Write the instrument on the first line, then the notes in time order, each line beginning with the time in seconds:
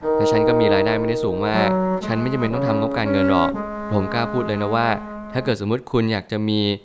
bassoon
0.02 D#3
1.52 F#3
2.01 G#3
2.49 C#3
3.03 C#4
3.53 G#3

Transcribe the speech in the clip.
และฉันก็มีรายได้ไม่ได้สูงมากฉันไม่จำเป็นต้องทำงบการเงินหรอกผมกล้าพูดเลยนะว่าถ้าเกิดสมมติคุณอยากจะมี